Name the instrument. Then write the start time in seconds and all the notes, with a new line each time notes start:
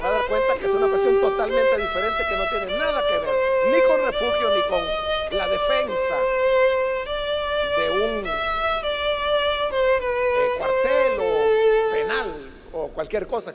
violin
0.00 B4
0.29 C5
0.61 G4
1.48 C5
1.78 E5
2.68 D5
3.24 C5
4.12 D5
4.71 D#5
5.31 D5
5.87 C5
7.05 D5
8.24 E5
8.83 D5
9.71 C5
10.00 B4
10.61 C5
11.18 A4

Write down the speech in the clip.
va a dar cuenta que es una cuestión totalmente diferente que no tiene nada que ver ni con refugio ni con la defensa de un eh, cuartel o penal o cualquier cosa